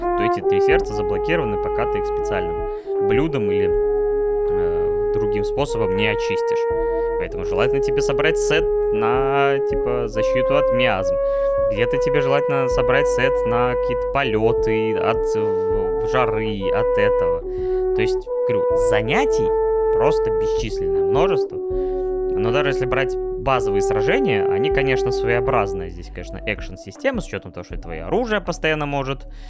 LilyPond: \new Staff \with { instrumentName = "horn" } { \time 4/4 \tempo 4 = 74 f'8 g'8 gis'2~ gis'8 g'8 | gis'2. ais'4~ | ais'4 gis'2.~ | gis'8 c''4 cis''4 b'4.~ |
b'4. a'2~ a'8~ | a'8 b'4 fis'4 b'4 a'8~ | a'4. g'4 fis'4.~ | fis'4 g'2. | }